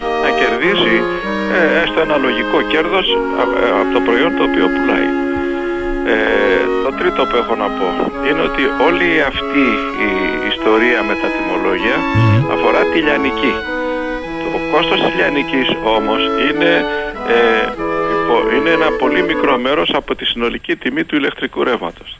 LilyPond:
<<
  \new Staff \with { instrumentName = "oboe" } { \time 4/4 \tempo 4 = 98 dis''4 cis''2 c''4~ | c''4 ais'4 gis'2~ | gis'2~ gis'16 cis''8 dis''8 e''8.~ | e''16 dis''4 cis''2 e''8.~ |
e''16 fis''4 gis''2 a''8.~ | a''16 gis''4 fis''2 gis''8.~ | gis''2 e''4 fis''4 | e''4 d''4 cis''4 b'8 cis''16 d''16 | }
  \new Staff \with { instrumentName = "viola" } { \time 4/4 g'4 gis'4 ais'4 gis'4~ | gis'4 fis'2 f'4~ | f'2~ f'16 fis'4 gis'8.~ | gis'2.~ gis'16 cis''8.~ |
cis''8. b'2~ b'8 cis''8.~ | cis''16 gis'4 cis''4 b'4.~ b'16~ | b'2 a'2 | b'4 gis'4 a'2 | }
  \new Staff \with { instrumentName = "clarinet" } { \time 4/4 ais4 f'4 dis'2~ | dis'4 cis'2.~ | cis'1~ | cis'16 c'4 cis'2 gis'8.~ |
gis'16 fis'4 e'2~ e'8.~ | e'2~ e'16 dis'4 e'8.~ | e'2. d'4 | b4 e'2 fis'8 d'8 | }
  \new Staff \with { instrumentName = "bassoon" } { \time 4/4 dis4 f4 g4 gis4~ | gis4 ais8 b8 cis'2~ | cis'2~ cis'16 ais4 gis8.~ | gis4~ gis16 cis2 cis'8.~ |
cis'16 dis'4 e'4 dis'4 cis'8.~ | cis'16 b4 a4 b4 e8.~ | e2 cis'4 d'4 | gis4 e4 a8 b8 d'8 b8 | }
>>